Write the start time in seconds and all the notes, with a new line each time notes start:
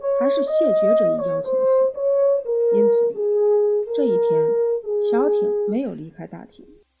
0.00 C#5
0.47 D#5
1.19 C#5
1.44 C5
1.94 C#5
2.45 A#4
3.14 G#4
3.86 A#4
4.83 G#4